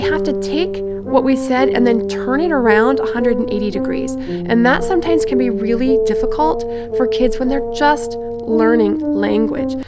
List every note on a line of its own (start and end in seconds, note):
0.00 1.04 G3
1.06 1.57 C4
1.57 2.63 G3
2.63 3.16 A3
3.17 3.70 B3
3.74 4.26 C4
4.26 4.77 F3
4.77 5.04 A#3
5.05 5.28 A3
5.28 5.81 G3
5.86 6.37 A3
6.37 6.90 A#3
6.90 7.43 A3
7.44 8.50 A#3
8.50 9.01 D#4
9.01 9.54 D4
9.55 9.82 C4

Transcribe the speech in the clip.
have to take what we said and then turn it around 180 degrees. And that sometimes can be really difficult for kids when they're just learning language.